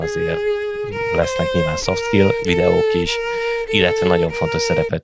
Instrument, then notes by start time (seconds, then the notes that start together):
violin
0.00 G#4
0.91 A#4
1.21 C5
1.84 A#4
2.44 A4
3.05 A#4
3.67 A4
4.29 A#4